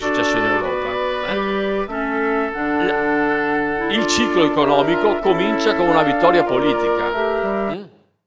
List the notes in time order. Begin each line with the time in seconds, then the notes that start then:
0.00 D4 F#4 A4 D5
0.63 B3 B4
1.27 G3 G4
1.87 A3 C#4 A4 E5
2.52 D3 D4 F#5
3.77 E4
3.93 D4 F4 D5
4.58 G4 A#4 E5
4.89 F4
5.20 C#4 E4 A4
5.83 D4 F5
6.19 F4
6.45 A#3 A#4 D5
7.11 A3 G4 E5
7.42 G3